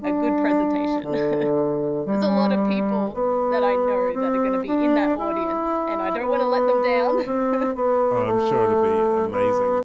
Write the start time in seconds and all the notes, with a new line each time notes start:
0.00 D4
1.02 D3
2.05 G3
3.14 B3
4.13 C4
4.66 D4
5.18 E4
6.20 B3
7.25 C4
7.75 B3
8.25 A3
9.31 B3